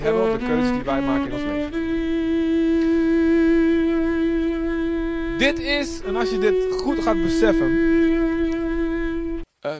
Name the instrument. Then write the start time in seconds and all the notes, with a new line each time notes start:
viola
0.03 A3
0.39 B3
0.86 C#4
1.30 D4
1.72 E4
6.02 F#4
6.87 E4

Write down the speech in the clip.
hebben op de keuzes die wij maken in ons leven. Dit is, en als je dit goed gaat beseffen, uh,